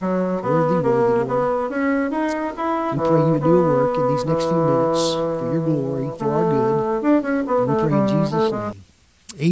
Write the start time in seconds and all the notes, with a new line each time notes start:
0.01 F#3
0.42 B3
0.82 A#3
1.28 B3
1.69 C#4
2.10 D#4
2.56 E4
2.96 E3
3.40 B3
4.25 E3
6.19 A3
7.01 D4
7.22 C#4
7.46 B3
7.66 A3
7.90 G3
8.30 A3
8.50 G#3